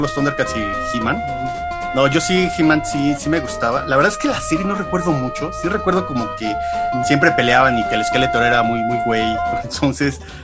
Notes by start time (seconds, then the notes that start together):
0.01 D#5
1.05 F5
3.21 D#5
6.41 F5